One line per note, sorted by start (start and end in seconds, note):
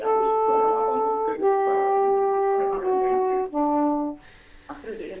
0.00 1.37 A4
1.37 2.77 G4
2.77 3.47 F#4
3.49 4.19 D4